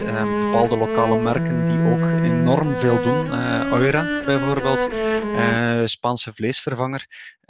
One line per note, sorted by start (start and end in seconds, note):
0.00 0.65 G#3
0.65 1.30 A3
1.35 2.63 E3
2.63 3.26 B3
3.26 3.91 C#4
3.93 4.24 D4
4.24 4.56 C#4
4.59 4.90 B3
4.90 5.22 A3
5.22 5.54 G#3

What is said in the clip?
Uh, bepaalde lokale merken die ook enorm veel doen. Eura bijvoorbeeld, uh, Spaanse vleesvervanger,